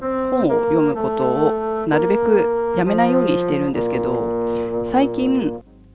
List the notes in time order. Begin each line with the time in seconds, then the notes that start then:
0.00 C4
0.48 A#3
0.94 A3
1.90 A#3
2.84 F3
3.72 A#2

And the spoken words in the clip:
本を読むことをなるべくやめないようにしてるんですけど最近